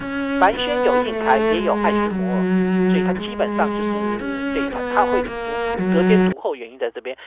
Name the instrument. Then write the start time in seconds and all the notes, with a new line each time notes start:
cello
0.00 C#4
0.56 B3
1.05 A3
1.58 G#3
2.10 F#3
3.17 G#3
4.19 C#4
4.71 B3
5.27 A#3
5.78 F#3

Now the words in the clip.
凡轩有印材也有艾斯摩尔，所以它基本上就是对它它会独得天独厚原因在这边。